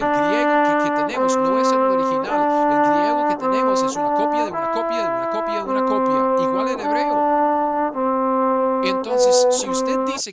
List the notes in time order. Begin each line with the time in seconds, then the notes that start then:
0.00 D4
1.14 C4
2.28 D4
3.39 C4
3.93 D4
4.53 E4
5.65 C4
6.82 D4
7.92 C4
9.06 B3
9.63 C4